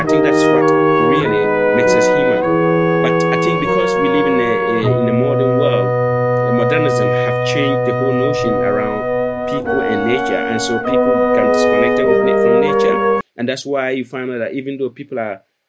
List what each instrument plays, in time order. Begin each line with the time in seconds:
0.00 tuba D#3, trombone A#3, horn G4, trumpet D#5
0.60 trumpet C#5
1.22 tuba G#3, trombone B3, horn D#4, trumpet B4
1.83 tuba F#3
2.41 tuba E3, horn G#4, trumpet C#5
3.63 tuba F#3, trombone A#3, horn F#4
4.81 tuba B2, trombone B3, trumpet D#5
8.44 tuba B3
9.65 tuba A#3, trombone C#4, trumpet F#5
10.84 trombone B3, tuba B3, trumpet D#5
11.42 horn G#4
12.02 tuba G3, trombone A#3, horn A#4
12.66 trumpet C#5